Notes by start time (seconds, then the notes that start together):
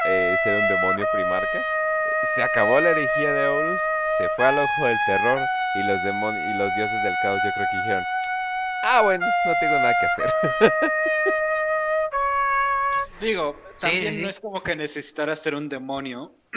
0.00 E5
1.00 D#5
4.38 G#5
5.35 F#5
9.20 F5
10.18 D#5
12.11 C#5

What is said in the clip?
eh, ser un demonio primarca se acabó la herejía de Horus, se fue al ojo del terror y los demonios y los dioses del caos yo creo que dijeron, ah bueno, no tengo nada que hacer. Digo, también no es como que necesitara ser un demonio.